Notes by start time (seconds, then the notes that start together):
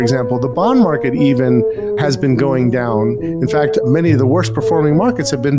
0.00 B3
0.61 A#3
1.16 B3
1.44 A3
1.75 G#3
2.01 F#3
2.29 E3
2.60 F#3
2.87 G#3
3.19 E3
3.45 A3
4.06 A2
4.59 A3
4.91 B3
5.18 C#4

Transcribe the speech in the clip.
example, the bond market even has been going down. In fact, many of the worst performing markets have been